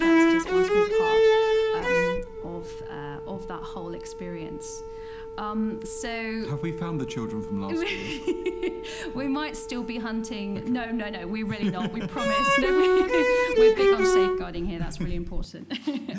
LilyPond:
\new Staff \with { instrumentName = "violin" } { \time 4/4 \tempo 4 = 133 e'4 fis'8 gis'8 a'2 | b'4 a'2.~ | a'1~ | a'1~ |
a'1~ | a'1~ | a'2. cis''4 | fis'4 b'4 a'8 g'8 fis'4 | }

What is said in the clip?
That's just one small part um, of, uh, of that whole experience. Um, so have we found the children from last year? we might still be hunting. Okay. No, no, no. We're really not. We promise. No, we, we're big on safeguarding here. That's really important.